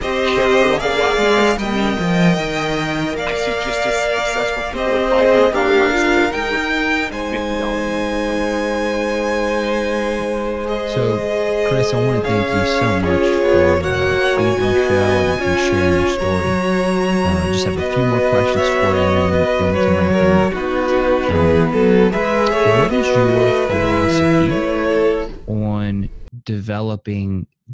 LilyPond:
<<
  \new Staff \with { instrumentName = "violin" } { \time 4/4 \tempo 4 = 76 dis''4 f''4 g''2 | f''2 dis''4 f''4 | g''4 gis''2.~ | gis''4. dis''2 f''8~ |
f''8 cis''4 fis''8. gis''4.~ gis''16~ | gis''8 ais''2 dis''4 e''8 | dis''4 cis''4 b'2 | e''4 dis''4 e''4 cis''4 | }
  \new Staff \with { instrumentName = "violin" } { \time 4/4 c''4 d''4 dis''2 | d''2 c''4 ais'4~ | ais'4 c''2.~ | c''2.~ c''8 cis''8~ |
cis''8 gis'4 cis''4 dis''4 cis''8~ | cis''2~ cis''8 b'4 cis''8~ | cis''8 b'4 ais'8 fis'4 gis'8 a'8 | b'8 cis''8 b'2~ b'8 a'8 | }
  \new Staff \with { instrumentName = "viola" } { \time 4/4 g'4 gis'4 ais'2~ | ais'2 g'8 gis'8 g'8 f'8 | dis'1~ | dis'4. gis'2~ gis'8~ |
gis'8 f'4 fis'2 f'8~ | f'8 fis'2.~ fis'8~ | fis'2 dis'4 b4 | gis'4 fis'4 e'2 | }
  \new Staff \with { instrumentName = "cello" } { \time 4/4 c'4 ais8 gis8 g8 f8 dis4 | ais2 c'4 d'4 | dis'4 gis2.~ | gis2.~ gis8 cis'8~ |
cis'4 b8 ais4 b4 cis'8~ | cis'8 fis2 b4.~ | b4 fis4 b4 e8 fis8 | gis8 a8 b8 a8 gis8 e8 a4 | }
>>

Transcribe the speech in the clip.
cared a whole lot because to me, I see just as successful people with $500 mics as I do with $50 microphones. So, Chris, I want to thank you so much for uh, being on the show and, and sharing your story. Uh, just have a few more questions for you, and then then we can wrap on up. Sure. Um, what is your philosophy on developing